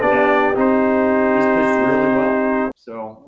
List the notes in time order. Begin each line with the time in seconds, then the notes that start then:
0.00 B3 D4 G4 D5
0.55 C4 D#4 C5